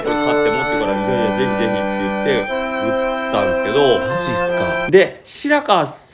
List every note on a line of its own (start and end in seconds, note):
0.00 0.84 D3
0.00 0.81 A4
0.00 0.84 F#5
0.06 2.47 D4
0.84 2.47 G3
0.84 2.47 B4
0.84 4.09 G5
2.47 4.10 C4
2.47 4.08 E4
2.47 4.89 C5
4.08 4.89 F3
4.08 4.48 F4
4.08 4.49 A5
4.49 4.89 E4
4.49 4.89 G5